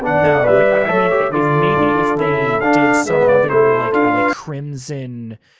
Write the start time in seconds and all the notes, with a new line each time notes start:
0.00 B3 D4 D5 F#5
0.22 A3
0.42 G3 B4 E5
0.87 A3 A4 C#5
1.10 G4
1.29 D3 F4 A4 D5
1.76 D4
2.17 C#4 E4 E5
2.60 D4 F5
3.04 G#3 B3 B4 E5
3.27 D5
3.48 A3 E4 A4 C5
3.92 D4 F4 F5
4.13 B4